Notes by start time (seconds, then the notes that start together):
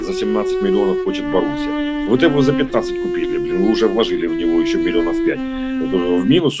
0.00 F#4
1.06 D4
2.14 C4
2.69 F4
4.27 E4
5.34 C4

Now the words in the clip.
за 17 миллионов хочет Боруссия. Вот его за 15 купили, блин, вы уже вложили в него еще миллионов 5. Это уже в минус